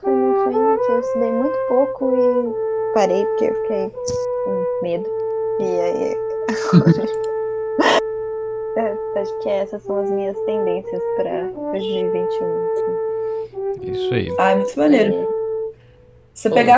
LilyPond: \new Staff \with { instrumentName = "horn" } { \time 4/4 \tempo 4 = 122 g'4 a'8 b'8 c''2 | b'4 a'2. | b'2 a'2~ | a'1~ |
a'1 | g'4 a'4 ais'4 fis'8 d'8 | a'2.~ a'8 g'8 | fis'4 b'4 a'2 | }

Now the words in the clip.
frame a frame, que eu estudei muito pouco e parei porque eu fiquei com medo. E aí. Acho que essas são as minhas tendências para 2021. Assim. Isso aí. Ah, é muito maneiro. É. Você pegar